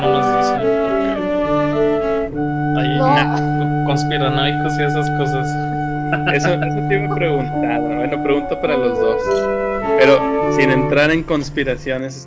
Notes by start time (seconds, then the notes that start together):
0.00 G3 B3 D5 F#5
0.57 A3 C#4 A4 E5
0.88 G3
1.14 F#3 D4 D5
1.43 D3
1.71 A3 E5
2.00 C#4
2.29 D3 D4 F#5
7.52 D4
8.37 C#4
8.64 B3 B4
8.94 A3
9.25 G3 E5
9.81 A3 C#4 A4
10.09 D5
10.39 D3 F#4